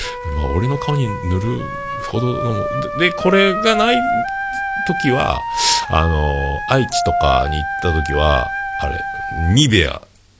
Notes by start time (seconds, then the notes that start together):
0.01 B4
1.58 C#5
2.13 D5
3.19 D#5
3.72 F5
4.23 G5
5.32 A#5
5.84 G#5
6.90 F5
7.43 G5